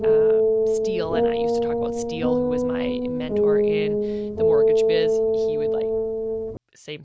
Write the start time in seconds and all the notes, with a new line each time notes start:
0.00 A3
1.13 A#3
2.21 B3
3.28 G#3
4.36 A3